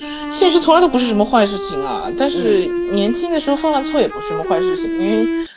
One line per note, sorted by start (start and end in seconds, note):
0.01 0.67 D4
0.67 1.35 C4
1.36 2.04 G4
2.04 3.40 F4
3.40 4.08 D#4
4.09 4.43 G#4
4.43 4.77 F#4
4.77 5.45 E4